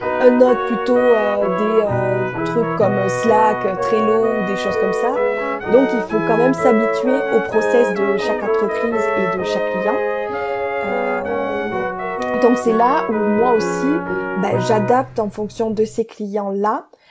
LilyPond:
<<
  \new Staff \with { instrumentName = "trumpet" } { \time 4/4 \tempo 4 = 128 b'4 cis''4 dis''4 cis''4 | b'4. cis''8 dis''2 | cis''4 dis''2 e''4 | fis''4 gis''4 e''4 fis''4 |
gis''4 e''8 dis''8 cis''8 dis''8 e''4 | dis''2 f''2 | fis''4. e''8 dis''4 cis''4 | b'2 ais'4 b'4 | }
  \new Staff \with { instrumentName = "horn" } { \time 4/4 fis'2~ fis'8 b'4 ais'8 | fis'4 gis'8 ais'8 b'2 | cis''4 b'2. | a'4 gis'4 cis''2 |
c''4 gis'4 a'8 b'8 cis''4 | c''2 cis''2~ | cis''4 b'8 ais'8 b'4 ais'4 | gis'2 fis'2 | }
  \new Staff \with { instrumentName = "trombone" } { \time 4/4 dis'4 fis'2 e'4 | dis'4 e'4 fis'2~ | fis'2. b8 cis'8 | dis'4 e'2 dis'8 cis'8 |
dis'4 cis'8 dis'8 e'4 a'4 | dis'4 gis'2. | cis'4 fis'2~ fis'8 e'8 | dis'4 cis'2 dis'4 | }
  \new Staff \with { instrumentName = "tuba" } { \time 4/4 b4 ais4 b4 fis4 | b,4 e4 b,4 b4 | ais4 b4 a4 gis4 | fis4 e4 a2 |
gis4 cis'8 b8 a4 gis8 fis8 | gis2 cis'4~ cis'16 b8. | ais8 gis8 fis4 b4 fis4 | gis8 fis8 f4 fis4 b,4 | }
>>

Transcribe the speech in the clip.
un autre plutôt euh, des euh, trucs comme Slack, Trello ou des choses comme ça. Donc il faut quand même s'habituer au process de chaque entreprise et de chaque client. Euh, donc c'est là où moi aussi, ben, j'adapte en fonction de ces clients-là.